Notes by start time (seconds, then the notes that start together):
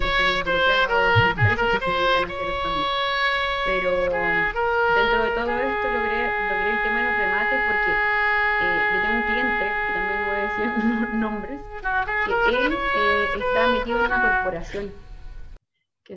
0.00 C#5
0.45 C5
0.88 A#4
1.36 G#4
1.56 A#4
1.80 C5
2.28 C#5
4.11 G#4
4.54 A#4
5.46 G#4
11.82 F#4
12.06 G#4
12.29 A#4
12.52 B4
12.69 C#5
13.39 B4
13.88 A#4
14.08 F#4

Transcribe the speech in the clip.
que están involucrados, empresas que se dedican a hacer eso también. pero dentro de todo esto logré, logré el tema de los remates porque eh, yo tengo un cliente, que también no voy a decir nombres, que él eh, está metido en una corporación, que